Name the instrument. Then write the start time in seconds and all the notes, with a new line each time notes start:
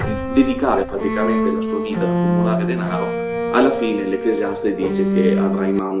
double bass
0.00 C4
1.00 A3
1.94 F3
2.88 A#3
4.86 G3